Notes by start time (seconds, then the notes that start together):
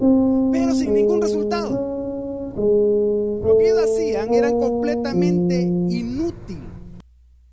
0.00 C4
0.84 G#3
1.69 C#4
2.56 G#3
3.42 A3
4.27 A#3
5.12 F3